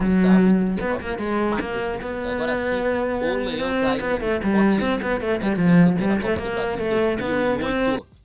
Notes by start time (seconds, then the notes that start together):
0.00 F#3
0.80 B3
1.00 A#3
1.18 G#3
1.60 A#3
2.01 B3
3.59 C4
4.01 B3
4.21 A3
4.43 G3
4.80 C4
5.01 B3
5.21 A3
5.41 G3
5.56 F3
6.01 G3
6.21 A3
6.38 A#3
6.78 A3
7.20 B3
7.61 C4